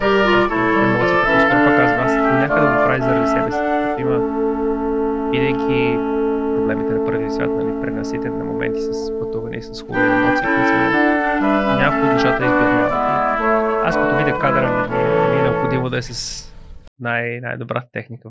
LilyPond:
<<
  \new Staff \with { instrumentName = "flute" } { \time 4/4 \tempo 4 = 121 d''4 cis''4 d''8 e''8 f''4 | e''4 d''4 e''4 fis''4 | e''1~ | e''1~ |
e''1 | g''2 fis''4 e''4~ | e''4 d''2 cis''4 | b'2 a'2 | }
  \new Staff \with { instrumentName = "oboe" } { \time 4/4 ais'4 a'2.~ | a'8 g'8 f'4 a'2~ | a'1~ | a'1~ |
a'1 | g'4 a'2 b'4 | a'8 g'8 fis'4 e'2 | fis'4 e'8 d'8 cis'2 | }
  \new Staff \with { instrumentName = "clarinet" } { \time 4/4 g'8 f'8 e'4 f'8 cis'8 d'4 | cis'4 a4 cis'4 d'4 | cis'1~ | cis'1~ |
cis'1 | d'4 e'4. d'4 cis'16 b16 | cis'4 d'4 b4 a4~ | a4 gis4 e2 | }
  \new Staff \with { instrumentName = "bassoon" } { \time 4/4 g4 a8 g8 f8 e8 d4 | a4 d4 a4 d'4 | a1~ | a1~ |
a1 | b4 cis'4 d'4 g4 | a4 b4 gis4 a4 | d4 e4 a,2 | }
>>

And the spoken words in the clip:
нали, Важното е емоциите. По-скоро пак казвам, аз до някъде го прави заради себе си, защото има, бидейки проблемите на първия свят, нали, пренаситен на моменти с пътуване и с хубави емоции, които имал, някои от нещата избледняват. И аз като видя кадъра, не ми е, не ми е необходимо да е с най- най-добрата техника.